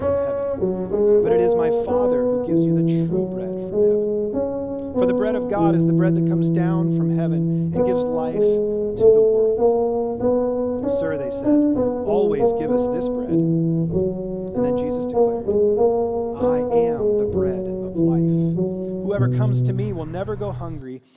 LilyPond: \new Staff \with { instrumentName = "tuba" } { \time 4/4 \tempo 4 = 97 cis'4 fis8 gis8 ais4 b4 | e4 fis4 gis4 cis'4 | b4 e2.~ | e8 b4 gis4 a4 ais8~ |
ais8 b4 cis'4 d'8 b8 gis8 | ais8 b4 e4 fis4 b8~ | b8 ais8 gis8 ais4 b8 ais8 gis8 | fis4 e4 fis4 b,4 | }